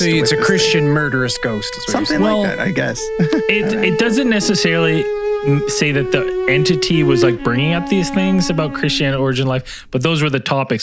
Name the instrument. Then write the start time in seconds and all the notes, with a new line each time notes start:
viola
0.00 A4
0.97 B4
2.96 A4
4.39 G#4
5.91 F#4
6.92 F4
7.37 C#4